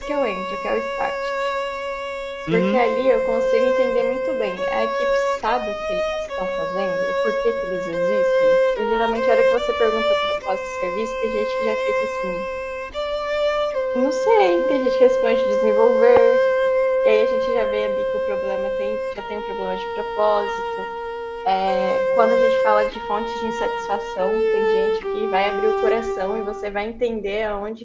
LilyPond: \new Staff \with { instrumentName = "violin" } { \time 4/4 \tempo 4 = 72 cis''2. c''4~ | c''4. cis''4 dis''4 cis''8~ | cis''4. c''4 ais'8 c''8 d''8~ | d''8 c''2. d''8~ |
d''8 c''2.~ c''8~ | c''2. ais'4~ | ais'2 c''4. ais'8~ | ais'4 a'4 g'2 | }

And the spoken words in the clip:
que eu entro, que é o Static. Porque uhum. ali eu consigo entender muito bem. A equipe sabe o que eles estão fazendo, o porquê que eles existem. Porque geralmente a hora que você pergunta o propósito do serviço, tem gente que já fica assim. Não sei, tem gente que responde desenvolver, e aí a gente já vê ali que o problema tem, já tem um problema de propósito. É, quando a gente fala de fontes de insatisfação, tem gente que vai abrir o coração e você vai entender aonde